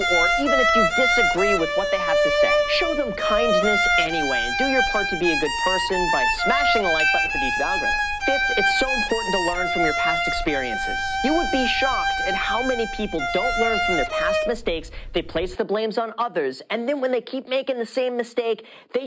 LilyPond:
\new Staff \with { instrumentName = "violin" } { \time 4/4 \tempo 4 = 132 f''4 e''4 f''4 e''8 d''8~ | d''2. dis''4 | f''4 g''2~ g''8 gis''8 | ais''4 a''4 f''4 g''4 |
gis''2 g''4. gis''8 | ais''4 f''2 g''4~ | g''1~ | g''4 f''2 dis''4 | }